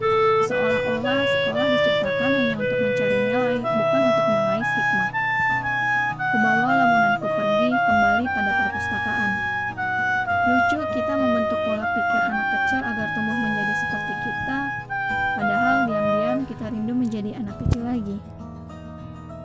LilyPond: \new Staff \with { instrumentName = "clarinet" } { \time 4/4 \tempo 4 = 117 a'4 b'4 cis''4 d''4 | cis''4 b'2 e''4~ | e''4 gis''4 a''4 gis''4 | fis''4 f''4 dis''4 f''4 |
g''4 gis''2 fis''4 | f''4 dis''2 f''4 | g''4 gis''2.~ | gis''4 g''4 f''4 dis''4 | }